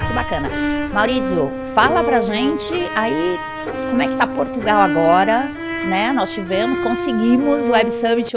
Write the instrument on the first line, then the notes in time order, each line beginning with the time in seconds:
double bass
0.00 D#4
0.50 D4
0.90 C4
1.85 A#3
2.29 G#3
2.76 D#4
3.69 C4
4.63 D4
5.55 E4
6.46 F4
7.38 A#3